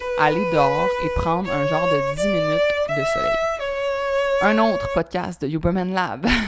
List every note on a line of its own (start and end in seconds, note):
0.00 1.43 B4
1.44 2.16 C#5
2.16 2.88 D5
2.88 3.59 E5
3.59 4.99 C#5